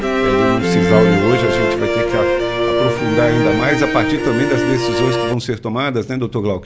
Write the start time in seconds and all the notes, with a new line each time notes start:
0.00 C4 G4 E5
0.59 F3 A4 F5
1.17 A3 F4 C5
1.78 A#3 A#4 D5
2.09 C5
2.38 A#2 D5
2.96 D#3 D#4 G5
3.57 D#4
4.17 D4 F4 A#5
4.76 A#3 D5